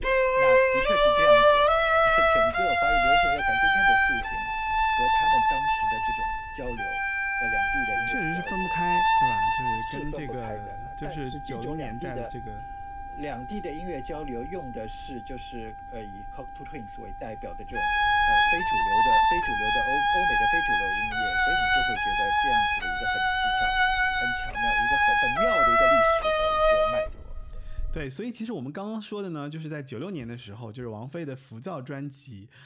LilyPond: \new Staff \with { instrumentName = "violin" } { \time 4/4 \tempo 4 = 71 c''4 d''4 e''4 f''4 | g''4 a''2. | g''2 a''2 | g''1~ |
g''1~ | g''4 gis''4 a''4 gis''4~ | gis''4 fis''4 gis''4 fis''4~ | fis''4 gis''4 e''4 dis''4 | }